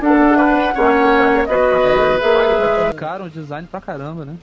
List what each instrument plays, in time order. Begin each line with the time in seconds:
0.00 bassoon D4, clarinet D4, oboe A4, flute F#5
0.37 oboe B4
0.73 bassoon A#3, clarinet C#4, oboe C#5
1.45 bassoon B3, clarinet F#4, oboe B4, flute D#5
2.19 bassoon A#3, clarinet G#4, flute E5
2.57 bassoon G#3